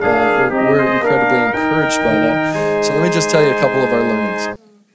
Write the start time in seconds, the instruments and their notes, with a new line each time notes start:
0.00 tuba A#3, trombone D4, trumpet G#4 F5
0.49 tuba C4, trombone D#4, trumpet G4
0.56 trumpet D#5
0.78 trombone G#4, trumpet C5
1.00 tuba A#3, trombone D4, trumpet A#4 F5
1.53 tuba D#4, trombone D#4, trumpet G5
2.07 tuba D#3
2.52 tuba G#3, trumpet C5 G#5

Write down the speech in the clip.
Uh, we're, we're incredibly encouraged by that. So, let me just tell you a couple of our learnings.